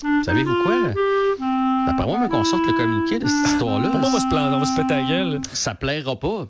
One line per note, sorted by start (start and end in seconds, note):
0.02 0.25 D4
0.25 0.44 D#4
0.44 0.90 F4
0.93 1.37 G4
1.37 2.06 C4
2.08 2.28 B3
2.28 3.19 E4
3.20 3.63 D4
3.63 5.46 C4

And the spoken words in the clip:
savez-vous quoi? D'après moi, mais qu'on sorte le communiqué de cette histoire-là. Comment on va se planter, on va se péter la gueule? Ça plaira pas.